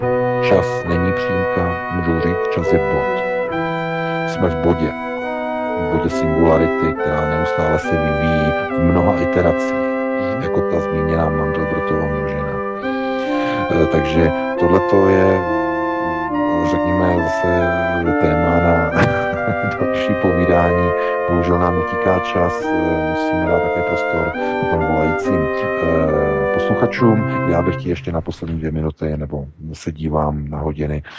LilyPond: <<
  \new Staff \with { instrumentName = "trumpet" } { \time 4/4 \tempo 4 = 69 dis''2. e''4 | g''4 fis''2 e''4 | fis''4 g''4 e''2 | d''2~ d''8. g''4~ g''16~ |
g''8. a''2 ais''4 a''16~ | a''16 g''8 f''4 g''8 f''8 dis''4~ dis''16~ | dis''8. d''4~ d''16 g''4 f''4 | g''8 f''8 dis''4 d''4 c''4 | }
  \new Staff \with { instrumentName = "horn" } { \time 4/4 fis'4 b'2.~ | b'2~ b'8 a'8 g'4 | c''4 d''4 c''2 | b'2~ b'8. c''4~ c''16~ |
c''2~ c''8. d''4 e''16~ | e''8. d''2 c''4~ c''16~ | c''8. ais'2~ ais'16 c''4 | g'2~ g'8 f'8 e'4 | }
  \new Staff \with { instrumentName = "trombone" } { \time 4/4 b4 fis'2 b4 | e'2 dis'4 e'4 | a'4 g'2.~ | g'2.~ g'16 f'8 g'16~ |
g'16 e'8 f'2. e'16~ | e'8. a'4 g'2 f'16~ | f'2 dis'2 | d'4 c'4 b4 c'4 | }
  \new Staff \with { instrumentName = "tuba" } { \time 4/4 b,4 b4. a8 g8 fis8 | e4 b2 c'4 | a4 b4 c'2 | g2~ g8. c'8 d'8 e'16~ |
e'16 c'8 f'4 e'4 d'4 cis'16~ | cis'8. d'8 c'8 b4 c'8 ais8 a16~ | a4 ais4 dis'4 a4 | b4 c'4 g4 c4 | }
>>